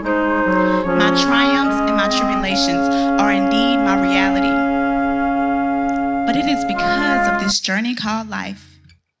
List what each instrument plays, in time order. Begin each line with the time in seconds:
0.00 bassoon G#3, clarinet D#4, oboe G#4, flute C5
0.45 bassoon F#3
0.83 bassoon F3, clarinet C#4, flute C#5
1.24 bassoon C#3
1.62 bassoon G#3, flute D#5
2.05 clarinet C4
2.45 bassoon C#3, clarinet C#4, flute F5
6.71 clarinet G#3, oboe F4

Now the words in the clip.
My triumphs and my tribulations are indeed my reality. But it is because of this journey called life